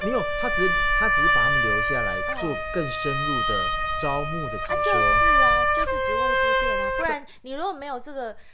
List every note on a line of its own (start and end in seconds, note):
0.00 2.35 D5
2.36 4.68 D#5
4.68 5.86 D5
5.86 7.04 C5